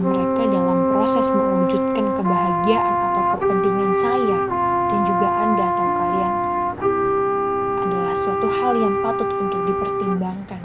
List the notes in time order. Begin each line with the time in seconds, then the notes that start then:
0.00 C4
2.23 F4
3.40 G4
4.49 F4
6.80 G4